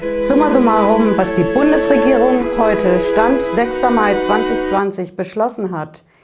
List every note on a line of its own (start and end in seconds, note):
0.00 1.20 G#3
0.00 3.60 E4
0.00 1.19 B4
0.00 1.20 B4
1.19 2.40 A3
1.19 2.39 A4
1.19 2.40 C#5
2.40 3.62 E4
2.40 3.60 G#4
2.40 3.60 B4
3.60 4.79 D#4
3.60 4.79 F#4
3.60 4.79 B4
3.60 4.79 F#5